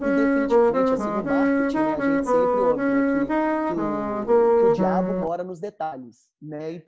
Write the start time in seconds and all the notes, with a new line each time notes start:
0.00 C#4
0.49 A#3
0.72 C4
0.97 G#3
1.23 C#4
1.72 D#4
1.97 C#4
2.25 B3
2.75 C#4
3.28 D#4
3.75 G#3
4.26 A#3
4.76 F#3